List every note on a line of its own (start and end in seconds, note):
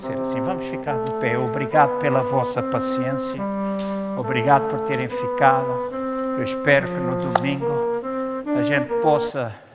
0.00 0.85 C3
0.86 1.69 A3
1.69 2.54 B3
2.54 3.36 C4
3.36 4.21 G3
4.21 5.06 A3
5.09 5.90 B3
5.90 6.74 C4
6.77 7.59 F3
7.59 8.01 A#3
8.01 8.44 C4
8.44 8.87 D4
8.88 9.30 A#3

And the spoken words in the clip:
ser assim. Vamos ficar de pé. Obrigado pela vossa paciência. Obrigado por terem ficado. Eu espero que no domingo a gente possa,